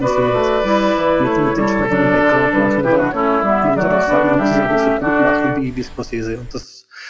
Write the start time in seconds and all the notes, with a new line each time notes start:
0.00 B3 F#4 B4 D5
0.33 A3
0.63 G3 E4
0.96 E3
1.22 A3 C#5
1.55 G3 A4
1.88 F#3 D4 D5
2.19 D3
2.52 G3 B4
2.82 E3 E4 G4
2.96 D4 F#4
3.11 A3 C#4 E4 C#5
3.41 G3 B3 E5
3.75 F#3 A3 F#4 D5
4.06 B3 D4
4.37 G3 G4 E5
4.66 A3 C#4
5.00 D3 D4 F#4 D5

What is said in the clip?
muss jemand mit, mit entsprechendem Background machen. Aber man muss halt auch sagen, man muss es auch mal so gut machen wie, wie Scorsese. Und das,